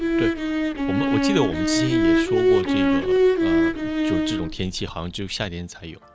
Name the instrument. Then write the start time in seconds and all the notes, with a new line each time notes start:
viola
0.00 E4
0.36 D#4
0.76 C#4
1.52 D#4
1.89 E4
2.26 F#4
2.65 C#4
3.01 F#4
3.37 E4
3.75 D#4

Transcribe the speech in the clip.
对，我们我记得我们之前也说过，这个呃，就这种天气好像只有夏天才有，